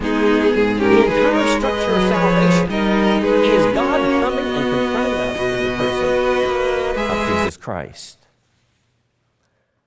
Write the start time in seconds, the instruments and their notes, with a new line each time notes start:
0.00 cello G#3, viola B3, violin D#4 G#4
0.54 cello G#2, violin G#4
0.77 viola C#4, violin G4 A#4
1.04 cello G#3, viola D#4, violin G#4 B4
1.33 violin A#4 C#5
1.60 viola G#4, violin B4 D#5
1.87 cello F#3
2.12 cello F3, violin C#5
2.68 cello G3, viola D#4, violin A#4 D#5
3.21 cello G#3, violin G#4 B4
3.71 cello A#3, viola C#4, violin F#4 C#5
4.26 viola B3, cello B3, violin D#5
5.36 cello B2, viola F#4, violin B4
5.89 cello B3
6.45 cello A#3
6.95 cello G#3, viola G#4, violin E5